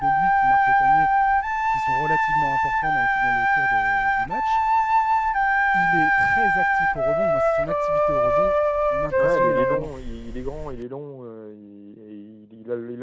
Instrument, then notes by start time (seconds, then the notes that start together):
flute
0.00 G5
1.42 A5
2.82 G5
4.29 A5
5.34 G5
6.95 E5
7.67 D5
9.11 C5